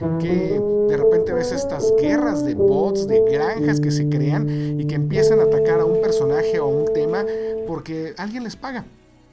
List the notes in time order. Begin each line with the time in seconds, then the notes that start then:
0.00 E3
0.28 F#3
0.49 G#3
0.99 A3
1.31 B3
1.53 C#4
1.80 A3
2.03 D4
2.57 G3
3.08 A3
3.56 D3
5.14 A3